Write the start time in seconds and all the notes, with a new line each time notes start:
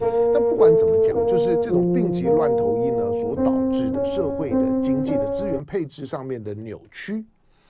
0.01 A#3
0.57 A3
1.14 A#3
1.69 F3
2.24 A#3
3.36 C4
3.93 C#4
4.50 C4
5.07 C#4